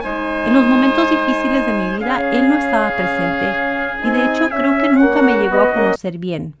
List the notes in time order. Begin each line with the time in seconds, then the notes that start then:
0.00 G#3 D#4 C5 G#5
1.98 C#3 C#4 G#4 F5
3.99 C4 D#4 G#5
4.50 C#4 E5
4.96 A#3 F#4 F#5
5.49 B3 D#5
5.71 A#3 C#4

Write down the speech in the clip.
En los momentos difíciles de mi vida, él no estaba presente y de hecho creo que nunca me llegó a conocer bien.